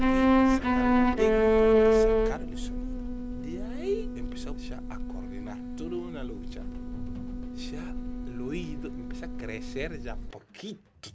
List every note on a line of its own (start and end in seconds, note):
0.00 0.59 C4
0.63 1.17 B3
1.17 2.33 A3
2.33 10.27 B3